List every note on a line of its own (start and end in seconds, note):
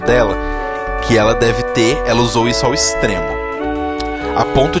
0.00 0.58 D4
0.00 2.38 F#4
0.00 1.20 A4
0.00 2.40 D5
0.58 1.18 C#4
1.20 2.40 B3
1.20 2.42 B4
2.40 3.56 C#4
2.40 3.59 E4
2.40 4.20 A4
2.40 3.60 E5
3.56 4.75 D4
3.56 4.19 F#4
3.56 4.79 F#5
4.20 4.79 G#4
4.20 4.79 B4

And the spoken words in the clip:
dela, que ela deve ter, ela usou isso ao extremo. A ponto